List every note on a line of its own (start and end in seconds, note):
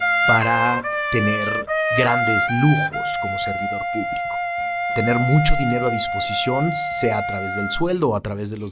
0.00 0.40 F5
0.40 0.81 C5
0.83 1.66 D5
1.67 2.07 D#5
2.07 2.48 F5
2.48 2.89 G5
2.92 7.86 F5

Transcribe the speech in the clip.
para tener grandes lujos como servidor público. Tener mucho dinero a disposición, sea a través del sueldo o a través de los